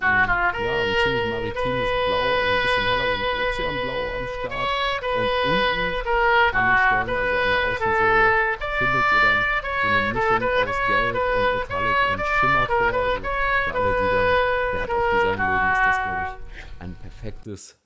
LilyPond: \new Staff \with { instrumentName = "oboe" } { \time 4/4 \tempo 4 = 117 fis'8 f'8 ais'2 b'4~ | b'1~ | b'8. cis''4 b'2 ais'16~ | ais'8. fis'4 b'4. a'8.~ |
a'8. d''2 cis''4 a'16~ | a'16 b'8 cis''4 b'4 cis''4 d''16~ | d''8. ais'8 b'8 cis''4 b'4~ b'16~ | b'4 ais'4 fis'2 | }